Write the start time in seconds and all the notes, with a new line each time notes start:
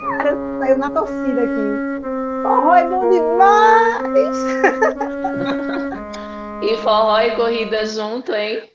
0.00 C#3
1.02 C#4
2.01 C4
3.00 A#3
3.96 C4
4.94 C#4
5.93 G#3